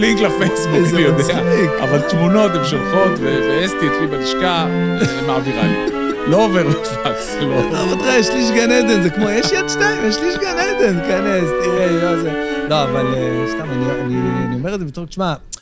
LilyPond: <<
  \new Staff \with { instrumentName = "oboe" } { \time 4/4 \tempo 4 = 132 c''2. d''4~ | d''4 e''4 d''4 c''4 | d''4 e''4 f''2 | gis''4 e''8 dis''8 cis''8 dis''8 e''4 |
fis''8 gis''8 a''2 gis''4 | fis''2. g''4 | fis''8 e''8 d''4 e''4 fis''4 | e''8 d''8 cis''4 b'4 a'4 | }
  \new Staff \with { instrumentName = "horn" } { \time 4/4 g'4 a'8 b'8 c''2 | d''4. c''8 b'4 a'4 | g'2 a'4 ais'4 | gis'2 a'8 b'8 cis''4 |
b'4 a'8 b'8 cis''2 | a'2. b'4 | cis''4 b'4. a'4. | b'4 a'4 fis'2 | }
  \new Staff \with { instrumentName = "viola" } { \time 4/4 e'4. f'8 g'4 a'4 | g'2~ g'8 f'8 e'4 | d'4 c'2 cis'4 | dis'4 cis'8 dis'8 e'4 a'4 |
dis'8 f'8 fis'2 e'4 | d'1 | cis'4 fis'4 e'4 d'8 cis'8 | b4 e'4 d'4 cis'4 | }
  \new Staff \with { instrumentName = "cello" } { \time 4/4 c'8 b8 a4 e4 f8 a8 | b4 c'4 g4 a4 | b4 c'4 f4 ais4 | c'4 cis'8 b8 a2 |
gis4 fis8 gis8 a8 b8 cis'4 | d'4 d4 d'4 b4 | ais4 b4 cis'4 d'4 | gis4 a4 b4 fis4 | }
>>